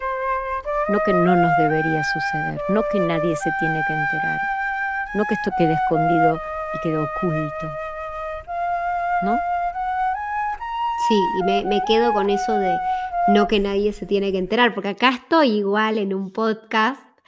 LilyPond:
\new Staff \with { instrumentName = "flute" } { \time 4/4 \tempo 4 = 142 c''4. d''8 dis''4 f''4 | g''2 d''2 | g''1 | gis''4 fis''4 f''4 dis''4~ |
dis''1 | f''2. fis''4 | gis''4 ais''2 f''8 fis''8 | gis''4 fis''2 f''4 | }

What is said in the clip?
No que no nos debería suceder, no que nadie se tiene que enterar, no que esto quede escondido y quede oculto. ¿No? Sí, y me, me, quedo con eso de no que nadie se tiene que enterar, porque acá estoy igual en un podcast